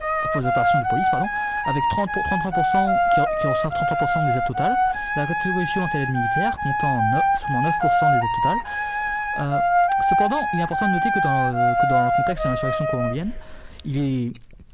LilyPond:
\new Staff \with { instrumentName = "flute" } { \time 4/4 \tempo 4 = 146 dis''4 f''4 fis''4 gis''4 | ais''4 gis''4 fis''4 f''4 | dis''4 f''2 fis''4 | gis''2. g''4 |
gis''4 g''4 gis''4 f''4 | ais''4 gis''2 f''4 | g''4 gis''4 g''2 | f''2 dis''2 | }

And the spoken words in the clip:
les opérations de police, pardon, avec 30 pour- 33% qui, qui reçoivent 33% des aides totales. La contribution en aide militaire comptant seulement 9% des aides totales. Euh, cependant, il est important de noter que dans, le- que dans le contexte de l'insurrection colombienne, il est